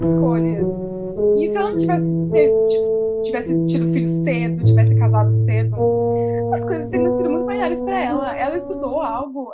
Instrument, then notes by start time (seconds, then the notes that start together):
tuba
0.00 E3
0.58 F#3
1.15 G#3
1.72 E3
2.30 A3
3.45 E3
4.62 A2
5.76 A#3
6.93 B3
8.08 C#4